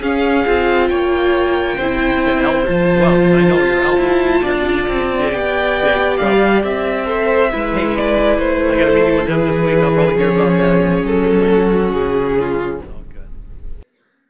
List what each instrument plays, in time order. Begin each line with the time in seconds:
0.00 cello C#4, viola C#4, violin G#4 F5
0.45 cello C4, viola F4
0.88 cello A#3, violin C#5 G5
1.76 cello C4, viola E4, violin C5
2.65 cello F3, viola F4, violin A5
3.54 cello F4
3.97 cello E4
4.41 cello D4, violin D5
4.88 cello C4
5.31 cello B3, viola G4, violin G5
6.17 cello G3, violin F5
6.63 cello C4, violin E5
7.05 viola A4, violin C5
7.51 cello G#3, viola E4, violin B4
7.96 violin D5
8.37 cello A3, violin C5
8.85 violin A4
9.27 cello E3, violin G#4 B4
10.14 cello F3, viola C#4, violin C#5
11.04 cello F#3, violin A4
11.49 violin F#4
11.92 cello C#3, violin G#4
12.39 violin F4